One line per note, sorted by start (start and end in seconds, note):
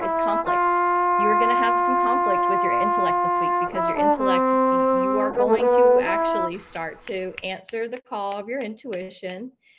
0.00 0.45 E4
0.45 3.71 F4
3.74 3.96 E4
3.96 4.17 D4
4.17 5.33 C4
5.35 5.46 B3
5.46 5.58 A3
5.58 6.04 B3
6.04 6.51 E4